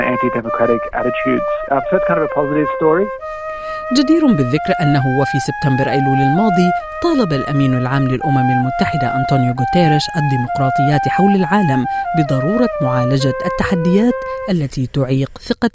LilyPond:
\new Staff \with { instrumentName = "flute" } { \time 4/4 \tempo 4 = 132 c''4 d''4 dis''4 d''8 dis''16 f''16 | d''4 c''2 dis''4~ | dis''2 f''4 g''4 | gis''4 g''4 f''4 dis''4~ |
dis''2 g''4 f''4~ | f''4 g''4 gis''4 f''4 | g''4 gis''4 g''8 f''8 dis''4 | d''4 c''4 b'4 c''4 | }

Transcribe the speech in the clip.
of anti-democratic attitudes. Um, so it's kind of a positive story. جدير بالذكر أنه وفي سبتمبر أيلول الماضي طالب الأمين العام للأمم المتحدة أنطونيو غوتيريش الديمقراطيات حول العالم بضرورة معالجة التحديات التي تعيق ثقة